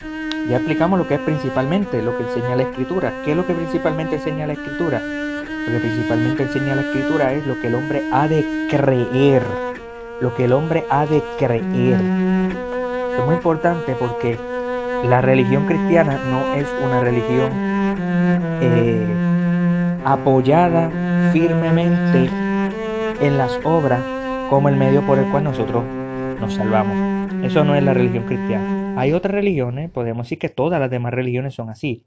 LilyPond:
\new Staff \with { instrumentName = "cello" } { \time 4/4 \tempo 4 = 66 dis'4 c'4 b4 c'4~ | c'4 d'4 dis'4 d'4 | dis'4.~ dis'16 b4 ais4~ ais16~ | ais8. fis4 b4 ais4 b16~ |
b8. g4 c'8 b8 a8 g8 f16~ | f16 e8 f4~ f16 c4 f8 e8 | f8 g8 a8 b8 c'4 g4 | c4 g4 fis4 g4 | }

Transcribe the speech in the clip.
ya explicamos lo que es principalmente lo que enseña la Escritura. ¿Qué es lo que principalmente enseña la Escritura? Lo que principalmente enseña la Escritura es lo que el hombre ha de creer. Lo que el hombre ha de creer. Eso es muy importante porque la religión cristiana no es una religión eh, apoyada firmemente en las obras como el medio por el cual nosotros nos salvamos. Eso no es la religión cristiana. Hay otras religiones, podemos decir que todas las demás religiones son así.